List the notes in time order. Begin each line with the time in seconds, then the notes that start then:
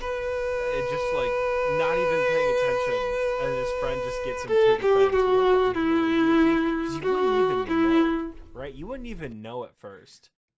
0.00 B4
4.47 A4
4.82 G4
5.12 F#4
5.74 E4
7.02 F#4
7.68 E4